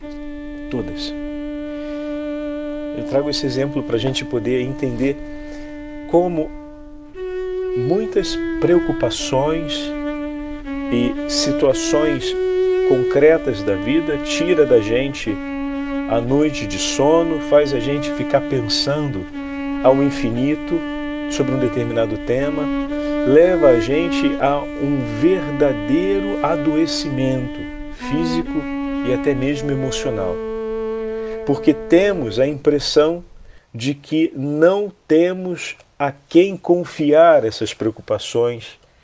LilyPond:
\new Staff \with { instrumentName = "viola" } { \time 4/4 \tempo 4 = 59 d'1~ | d'2. fis'4 | e'4 d'4. cis'8 d'8 e'8 | fis'4 d'2 cis'4 |
d'2. cis'4 | d'2 cis'8 d'8 e'8 cis'8 | d'2.~ d'8 b8 | cis'4 a2. | }